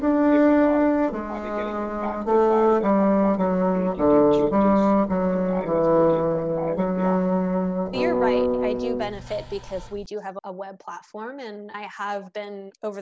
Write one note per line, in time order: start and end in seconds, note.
0.00 1.12 D4
1.12 2.25 G#3
2.25 2.81 A3
2.81 3.37 G3
3.37 3.94 F#3
3.97 4.50 D3
4.50 5.06 G3
5.08 5.64 F#3
5.64 6.76 E3
6.76 7.89 F#3
7.92 9.05 B2